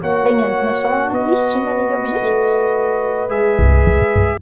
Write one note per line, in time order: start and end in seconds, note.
0.00 1.11 A#3
0.00 3.28 F#4
0.00 1.09 C#5
0.00 1.12 F#5
1.11 2.20 B3
1.11 4.37 B4
1.11 3.29 D#5
2.21 3.29 A3
3.28 4.37 G#3
3.28 4.37 G#4
3.28 4.37 E5